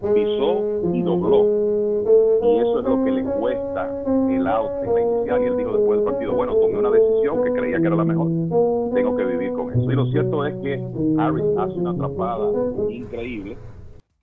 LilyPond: \new Staff \with { instrumentName = "tuba" } { \time 4/4 \tempo 4 = 148 gis2 f4 gis4~ | gis4 a4 ais4 c'4 | cis'2 c'4 cis'4 | ais4 b4 gis4 cis'8 b8 |
a8 gis8 a4 b4 e4~ | e4 ais4 b2 | b,4 fis2 dis4 | gis8 fis8 f8 cis8 fis8 gis8 b8 gis8 | }